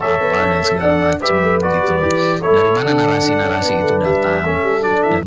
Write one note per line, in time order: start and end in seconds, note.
0.00 0.20 A3
0.00 1.18 A4
0.00 0.80 C#5
0.00 0.79 E5
0.20 0.40 B3
0.41 0.60 C#4
0.60 0.81 A3
0.79 1.22 D4
0.79 1.20 D5
0.79 1.19 F#5
1.20 1.42 G3
1.20 1.61 G4
1.20 2.39 B4
1.20 1.61 E5
1.42 1.61 A3
1.61 1.80 B3
1.61 2.01 F#4
1.61 2.41 D5
1.80 2.00 G3
2.01 2.42 E3
2.01 2.41 G4
2.39 2.84 A3
2.39 2.82 E4
2.39 3.60 A4
2.39 2.80 C#5
2.80 3.21 D3
2.80 4.43 D4
2.80 4.01 F#5
3.21 3.41 D4
3.42 3.62 C#4
3.61 3.80 B3
3.61 4.42 B4
3.80 4.01 A3
4.03 4.44 G3
4.03 4.82 E5
4.43 4.62 A3
4.43 4.81 C#4
4.43 5.23 A4
4.62 4.82 G3
4.81 5.03 F#3
4.81 5.21 D4
4.81 5.02 D5
5.02 5.23 E3
5.02 5.22 E5